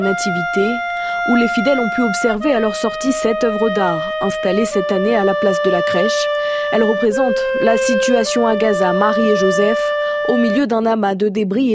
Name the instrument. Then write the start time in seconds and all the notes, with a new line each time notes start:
clarinet
0.00 F5
2.39 D#5
4.71 D5
7.10 C5
8.25 D5